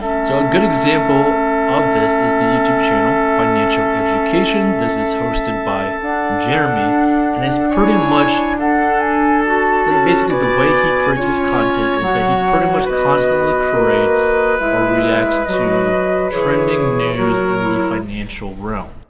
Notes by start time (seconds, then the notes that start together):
0.00 A3 C#4 A4 E5
6.00 D4 F#5
7.69 E4 C#5 G#5
8.59 D4 A4 F#5
8.99 G#5
9.45 F#4 A5
9.89 C#4
10.28 B3 D5 G#5
11.15 C#4 F4 C#5
12.00 F#3 F#4 F#5
12.84 B3 B4 D#5
13.72 A#3
14.59 G#3 E4 E5
15.44 F#3 F#4 D#5
16.30 E3 G#4 C#5
17.14 F#3 F#4 A#4
17.60 E4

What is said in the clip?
so a good example of this is the YouTube channel Financial Education. This is hosted by Jeremy, and it's pretty much like basically the way he creates his content is that he pretty much constantly creates or reacts to trending news in the financial realm,